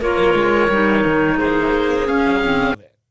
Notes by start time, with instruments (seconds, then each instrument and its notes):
0.00 cello A#3, clarinet F4 A#4, oboe C#5
0.33 cello G#3
0.69 cello G3, clarinet D#4
1.05 cello D#3
1.37 cello A#3, clarinet G#4, oboe C5
2.03 clarinet C#4, cello C#4, oboe F5
2.42 clarinet C4